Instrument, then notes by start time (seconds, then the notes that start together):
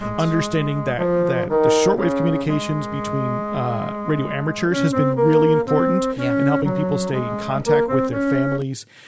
bassoon
0.00 G#3
0.97 F3
1.49 D#3
1.96 C#3
2.47 G#3
4.69 C#4
4.91 C4
5.15 A#3
5.66 C4
6.17 C#4
6.64 F#3
7.11 G#3
7.65 A#3
7.87 C4
8.10 C#4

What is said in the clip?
understanding that, that the shortwave communications between, uh, radio amateurs has been really important Yeah. in helping people stay in contact with their families,